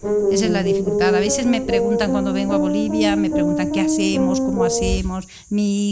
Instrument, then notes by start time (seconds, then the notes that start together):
tuba
0.03 G#3
0.22 G3
0.43 F3
0.63 G3
0.85 G#3
1.25 C#4
1.45 C4
1.68 A#3
2.06 C4
2.48 D4
2.89 D#4
3.31 D4
3.70 D#4
4.13 C4
4.56 A#3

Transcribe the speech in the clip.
Esa es la dificultad. A veces me preguntan cuando vengo a Bolivia, me preguntan qué hacemos, cómo hacemos, mi